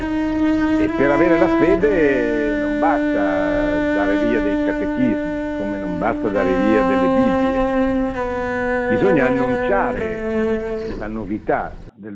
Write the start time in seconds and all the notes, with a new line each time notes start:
0.00 D#4
0.88 E4
1.80 D4
6.34 C4
8.14 B3
9.98 A3